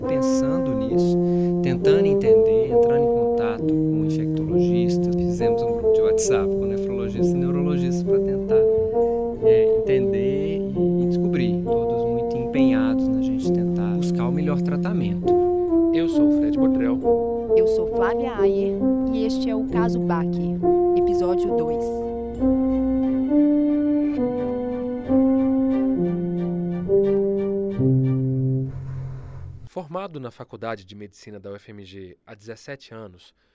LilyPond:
\new Staff \with { instrumentName = "tuba" } { \time 4/4 \tempo 4 = 67 c'4 f4 g8 a8 ais4 | dis4 f4 ais8 a8 g4 | f4 g8 a8 ais8 a8 g4 | f4 ais4 c'4 f4~ |
f4 f'8 e'8 d'8 c'8 ais8 a8 | ais8 g8 c'4 f4 f'4 | ais4 c'4 d'4 b4 | c'4 f4 g4 c4 | }